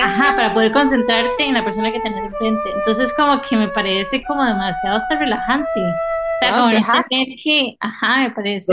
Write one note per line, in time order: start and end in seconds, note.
0.00 0.68 G4
0.70 0.93 A4
0.93 1.36 B4
1.36 2.29 A4
2.32 3.25 D5
3.26 4.19 C#5
4.22 5.57 F#5
5.57 6.50 E5